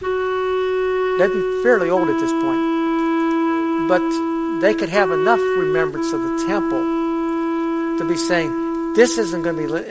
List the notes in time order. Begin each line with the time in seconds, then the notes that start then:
0.01 F#4
1.93 E4
4.92 F#4
5.92 E4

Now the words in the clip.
They'd be fairly old at this point. But they could have enough remembrance of the temple to be saying, this isn't going to be